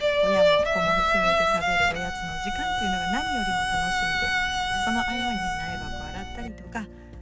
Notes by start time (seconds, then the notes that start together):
0.00 D5
0.65 E5
1.60 F5
1.95 F#5